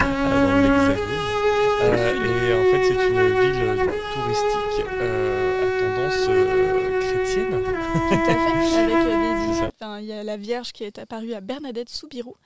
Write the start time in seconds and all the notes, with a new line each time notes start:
0.00 C#4
0.94 G#4
1.94 F#4
3.88 G#4
4.85 F#4
7.74 E4